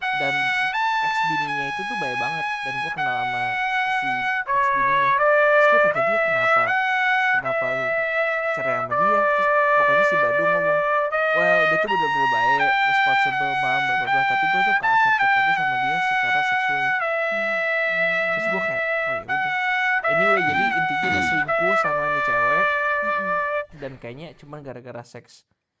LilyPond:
\new Staff \with { instrumentName = "trumpet" } { \time 4/4 \tempo 4 = 81 fis''4 a''4 gis''2 | fis''2 cis''4 d''4 | e''4 fis''4 e''2 | d''2. dis''4 |
ais''4 g''4 fis''4 g''4 | a''8 g''8 fis''2 e''4~ | e''2 fis''4 e''8 fis''16 g''16 | fis''4 e''8 d''2~ d''8 | }